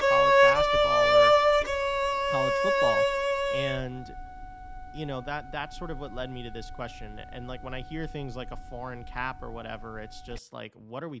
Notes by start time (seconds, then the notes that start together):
0.00 C#5
0.55 D5
1.66 C#5
3.80 F#5